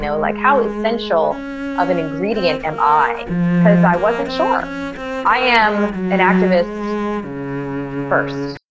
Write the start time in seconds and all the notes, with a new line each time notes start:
0.00 G#3
1.31 C#4
2.34 C4
2.60 A#3
3.29 F3
3.94 A#3
4.26 C4
4.62 C#4
4.96 C4
5.26 A#3
5.61 G#3
5.93 F#3
6.58 G#3
7.23 C#3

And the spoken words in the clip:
know, like how essential of an ingredient am I? Cause I wasn't sure. I am an activist first